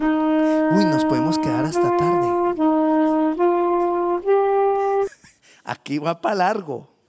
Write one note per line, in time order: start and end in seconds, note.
0.00 1.69 D#4
1.69 2.54 F4
2.55 3.35 D#4
3.35 4.19 F4
4.22 5.07 G4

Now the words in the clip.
Uy, nos podemos quedar hasta tarde. Aquí va para largo.